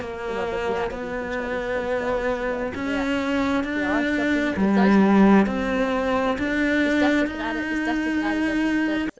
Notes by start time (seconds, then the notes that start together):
0.00 A#3
0.90 B3
2.74 C#4
3.64 D4
4.56 G3
5.46 C4
6.38 D4
7.26 D#4